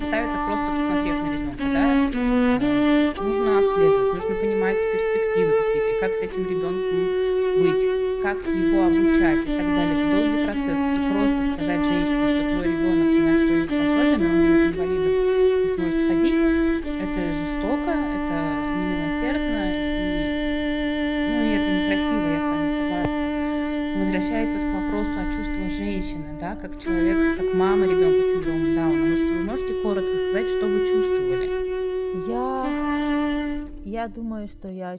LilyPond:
\new Staff \with { instrumentName = "viola" } { \time 4/4 \tempo 4 = 57 d'4. cis'8 b8 d'8 g'4 | a'2 fis'2 | e'4 d'4 cis'4 d'4 | e'4 d'8 e'8 fis'4 e'4 |
d'1~ | d'1~ | d'4. e'8 fis'4 e'4 | fis'2. d'4 | }